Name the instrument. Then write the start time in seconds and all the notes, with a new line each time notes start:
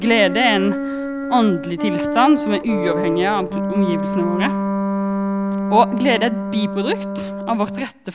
bassoon
0.00 C#4
1.76 D4
2.66 D3
3.49 G3